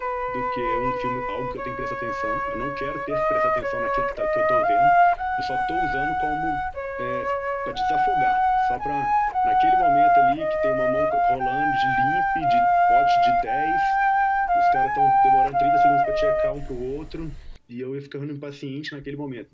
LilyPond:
\new Staff \with { instrumentName = "flute" } { \time 4/4 \tempo 4 = 116 b'2. cis''4~ | cis''2 dis''4 cis''4 | dis''4 f''4 fis''2~ | fis''4 cis''2 fis''4~ |
fis''4 gis''4 fis''4 f''4 | dis''4. f''8 g''2 | f''2 g''2 | f''8 g''16 gis''16 g''4 f''4 dis''4 | }